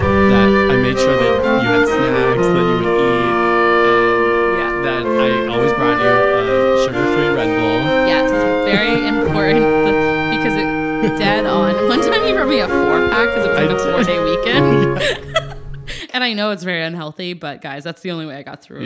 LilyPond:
<<
  \new Staff \with { instrumentName = "oboe" } { \time 4/4 \tempo 4 = 128 d''2 dis''4 f''4 | dis''8 d''8 dis''4 d''2~ | d''2~ d''8. c''4 d''16~ | d''4.~ d''16 dis''4 f''4 g''16~ |
g''4.~ g''16 f''2 g''16~ | g''1 | dis''2. f''4~ | f''4 dis''2 cis''4 | }
  \new Staff \with { instrumentName = "horn" } { \time 4/4 b'2 c''4. ais'8~ | ais'4. a'8 ais'2~ | ais'2~ ais'8. c''4 ais'16~ | ais'8. d''4 c''4 ais'4~ ais'16~ |
ais'8. c''2 ais'4~ ais'16~ | ais'1 | c''4. cis''8 dis''8 c''8 gis'4 | cis''2 c''4 gis'4 | }
  \new Staff \with { instrumentName = "clarinet" } { \time 4/4 g'2. c'8 d'8 | dis'8 g'8 f'2.~ | f'1~ | f'16 d'8 g'2 f'4 dis'16~ |
dis'2~ dis'8. d'4 dis'16~ | dis'1~ | dis'4 gis'2 f'4 | ais'2 gis'8. fis'16 f'4 | }
  \new Staff \with { instrumentName = "double bass" } { \time 4/4 g2 c'8 ais8 a8 ais8 | c'4 f4 ais2~ | ais2~ ais8. a4 ais16~ | ais8. b4 c'4 d'4 dis'16~ |
dis'8. c'4 gis4 ais4 dis16~ | dis1 | gis8 g8 gis8 ais8 c'8 gis8 cis'8 c'8 | ais8 gis8 fis4 gis4 cis4 | }
>>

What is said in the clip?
that I made sure that you had snacks that you would eat and Yeah. that I always brought you a sugar-free Red Bull. Yes, very important the, because it dead on. One time he brought me a four pack because it was like I a did. four day weekend. Yeah. And I know it's very unhealthy, but guys, that's the only way I got through